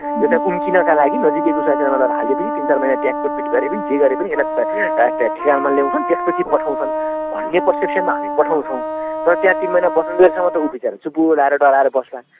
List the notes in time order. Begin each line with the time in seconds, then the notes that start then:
0.00 D4
4.33 D#4
5.38 F4
6.47 D#4
7.52 D4
8.60 D#4